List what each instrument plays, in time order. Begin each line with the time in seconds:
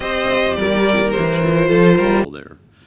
0.00 cello C4, viola G4, violin C5 D#5
0.53 cello G3, violin A#4 D5
1.11 violin C5
1.17 cello E3
1.42 viola F4
1.68 cello F3, violin A4
1.95 cello G3, violin A#4